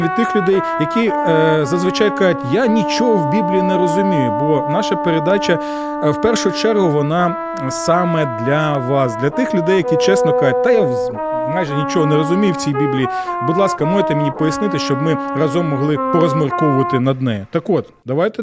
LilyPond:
\new Staff \with { instrumentName = "trombone" } { \time 4/4 \tempo 4 = 113 fis'4 e'4 d'4 cis'4~ | cis'4 d'2.~ | d'1~ | d'4. e'2~ e'8~ |
e'4. dis'4 b4.~ | b4 dis'4 cis'2 | gis'8 fis'8 f'4 dis'4 cis'4~ | cis'2 c'4 f'4 | }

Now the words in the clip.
від тих людей, які е, зазвичай кажуть, я нічого в Біблії не розумію, бо наша передача е, в першу чергу вона саме для вас, для тих людей, які чесно кажуть, та я майже нічого не розумію в цій Біблії. Будь ласка, можете мені пояснити, щоб ми разом могли порозмірковувати над нею. Так от, давайте